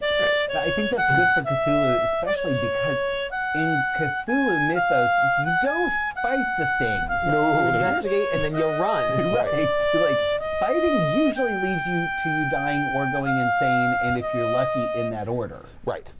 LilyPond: \new Staff \with { instrumentName = "clarinet" } { \time 4/4 \tempo 4 = 127 d''4 cis''4 fis''4 e''4~ | e''8. d''16 cis''2 fis''4~ | fis''4 gis''4 f''4. fis''8 | gis''4 fis''2 f''4~ |
f''4 cis''4 dis''2 | d''2 dis''2 | g''1 | f''2 dis''2 | }